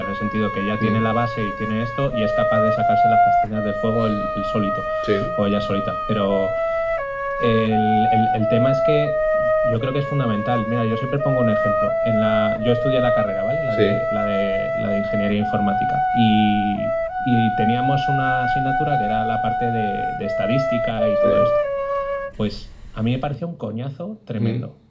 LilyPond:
\new Staff \with { instrumentName = "flute" } { \time 4/4 \tempo 4 = 86 cis''2. dis''4 | f''4 dis''2.~ | dis''4 e''4 cis''4 fis''4 | e''4 dis''4 cis''2 |
dis''4 e''4 dis''4 e''4~ | e''2 fis''2 | e''8 fis''2.~ fis''8~ | fis''4 e''4 d''4 cis''4 | }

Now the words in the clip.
en el sentido que ya tiene mm. la base y tiene esto y es capaz de sacarse las castañas del fuego el, solito. O ella solita. Pero el, tema es que yo creo que es fundamental. Mira, yo siempre pongo un ejemplo. En la, yo estudié la carrera, ¿vale? La, de, la, de, la de ingeniería informática. Y, teníamos una asignatura que era la parte de, estadística y todo esto pues a mí me pareció un coñazo tremendo, mm.